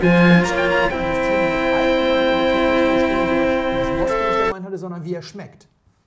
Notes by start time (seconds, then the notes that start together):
0.00 F3 F4 C5 G#5
0.43 A#3 C#5 A#5
0.57 G5
0.70 A#5
0.89 C4 E4 C5 G5
4.08 A4 E5